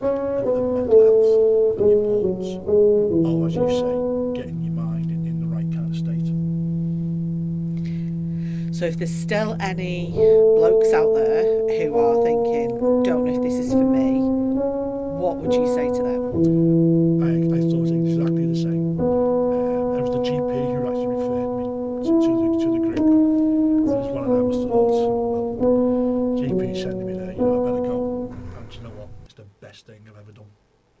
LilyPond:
\new Staff \with { instrumentName = "tuba" } { \time 4/4 \tempo 4 = 68 cis'8 b8 a4 gis8 fis8 gis8 e8 | b4 e2.~ | e2.~ e8 a8~ | a4. ais4 b4 c'8~ |
c'8 cis'4 b4 e4.~ | e4. b2~ b8~ | b4 e'4 dis'4 cis'8 b8 | ais4 b4 fis4 b4 | }